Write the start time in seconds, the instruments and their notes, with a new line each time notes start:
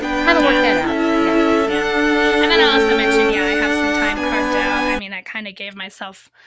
0.00 cello B3, viola D4, violin B4 G5
0.82 cello C#4, viola E4, violin A4 E5
1.68 cello D4, viola D4, violin F#5
2.51 viola A3, cello C#4, violin G5
3.32 cello D4, viola D4, violin F#5
4.16 cello B3, violin B4 G#5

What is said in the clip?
haven't worked that out. Yeah, Yeah. And then I'll also mentioned, yeah, I have some time carved out. I mean, I kind of gave myself